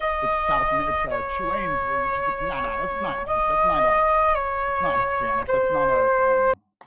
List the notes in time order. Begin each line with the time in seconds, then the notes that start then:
0.00 D#5
1.09 C#5
3.27 D#5
4.34 C#5
5.47 C5